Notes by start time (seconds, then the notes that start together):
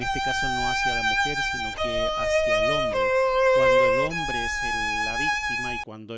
0.00 G5
1.77 D#5
2.93 C5
4.10 G#5